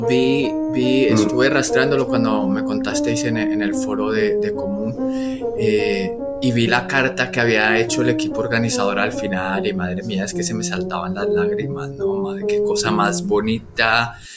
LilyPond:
\new Staff \with { instrumentName = "tuba" } { \time 4/4 \tempo 4 = 145 ais4 dis'4 d'4 dis'4 | ais4 c'2 d'4 | dis'4 c'4 gis4 cis'4 | c'4 ais8 gis8 ais4 cis'4 |
fis2 fis'8 f'8 dis'4 | cis'4 b4 cis'4 fis4~ | fis4 f4 fis4 gis4 | cis4 g4 gis4 f4 | }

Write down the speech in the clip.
Vi, vi, mm. estuve rastreándolo cuando me contasteis en, en el foro de, de Común eh, y vi la carta que había hecho el equipo organizador al final y madre mía, es que se me saltaban las lágrimas, ¿no? Madre, qué cosa más bonita,